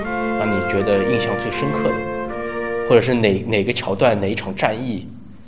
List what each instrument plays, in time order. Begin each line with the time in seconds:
0.00 double bass A3, horn F4, viola C5, trumpet F5
0.78 double bass A#3, viola A#4, trumpet D5
1.52 double bass A3, trumpet C5, viola C5
2.29 double bass A#3, viola A#4, trumpet D5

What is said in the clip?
让你觉得印象最深刻的，或者是哪哪个桥段、哪一场战役，